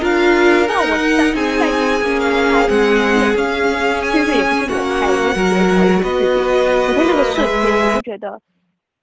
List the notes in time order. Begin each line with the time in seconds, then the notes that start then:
0.00 D4 F4 A#4 F5
0.67 D#4 F#5
1.34 C4 G#4 G#5
2.01 A#3 C#4
2.20 F5
2.67 G#3 C4 F#5
3.34 C#4 F5
4.02 G#5
4.68 A#3 F#4 F#5
5.34 F#3 F#4 A#4
6.02 B3 B4 D#5
7.02 A#3
7.34 G#3 G#4 E5